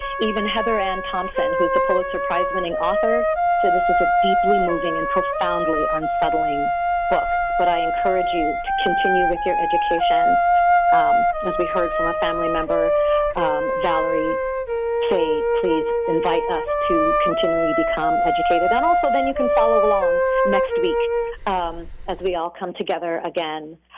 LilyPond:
\new Staff \with { instrumentName = "flute" } { \time 4/4 \tempo 4 = 90 cis''2 c''4 cis''4 | dis''4 f''2 cis''4 | dis''4 f''2.~ | f''4 g''4 gis''4 f''4~ |
f''4 dis''2 d''4 | c''2 ais'2~ | ais'4 d''4 e''4 f''4~ | f''4 d''4 c''4 ais'4 | }